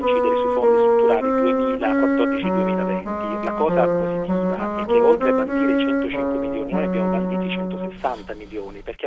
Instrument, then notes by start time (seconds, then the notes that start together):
bassoon
0.00 B3
0.60 A#3
1.19 C4
1.79 C#4
2.42 F#3
3.04 G#3
3.67 F3
4.27 F#3
4.56 G#3
4.86 A#3
5.19 C4
5.46 C#4
6.11 C#3
6.70 F#3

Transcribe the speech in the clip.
incidere sui fondi strutturali 2014-2020. La cosa positiva è che oltre a bandire i 105 milioni noi abbiamo banditi 160 milioni perché